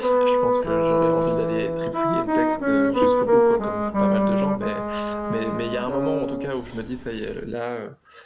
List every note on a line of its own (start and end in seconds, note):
0.00 0.63 B3
0.63 1.92 E3
1.92 2.25 E4
2.26 2.59 D#4
2.60 2.93 C#4
2.93 3.25 B3
3.26 3.58 A#3
3.58 3.91 G#3
3.92 4.58 G3
4.59 5.86 G#3
5.86 6.51 C#3